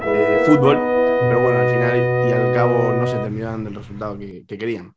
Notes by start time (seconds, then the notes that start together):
0.00 G#3 B3 E4 E5
0.33 A#3
0.62 B3 D#4 D#5
0.92 E4
1.19 B2 F#4